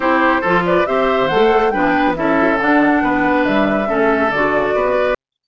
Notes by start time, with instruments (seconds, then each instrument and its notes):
0.00 bassoon C4, clarinet E4, oboe G4, flute C5
0.41 bassoon F3, clarinet F4, oboe A4
0.65 oboe B4, flute D5
0.86 bassoon C4, clarinet G4, oboe C5, flute E5
1.27 bassoon A3, clarinet A4, flute F#5
1.70 clarinet D4, oboe B4, flute G5
1.76 bassoon B3
2.14 bassoon C#4, clarinet E4, oboe A4, flute E5
2.59 clarinet D4, bassoon D4, flute F#5
3.03 bassoon B3, oboe B4
3.45 bassoon G3, flute E5
3.87 bassoon A3, clarinet C#4, oboe A4
4.30 bassoon D3, clarinet F#4, flute D5
4.74 bassoon B3, oboe B4